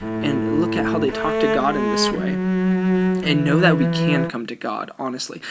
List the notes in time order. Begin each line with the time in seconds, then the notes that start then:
0.00 A2
1.11 A3
1.60 G#3
2.15 F#3
3.25 E3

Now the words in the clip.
and look at how they talk to God in this way and know that we can come to God, honestly.